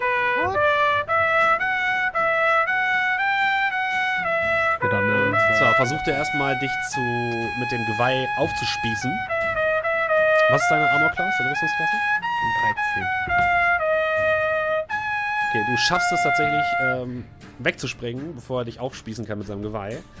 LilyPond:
\new Staff \with { instrumentName = "trumpet" } { \time 4/4 \tempo 4 = 113 b'4 d''4 e''4 fis''4 | e''4 fis''4 g''4 fis''4 | e''4 b'4 e''4 fis''4~ | fis''4 gis''2.~ |
gis''4 fis''8 e''8 dis''8 e''8 dis''4 | f''4 fis''8. gis''4~ gis''16 ais''4 | gis''8 fis''8 f''4 dis''2 | gis''2 f''2 | }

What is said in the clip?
What? Ja, dann. Äh, Und so- zwar versucht er erstmal, dich zu, mit dem Geweih aufzuspießen. Was ist deine Armor-Class, deine Rüstungsklasse? 13. Okay, du schaffst es tatsächlich ähm, wegzuspringen, bevor er dich aufspießen kann mit seinem Geweih.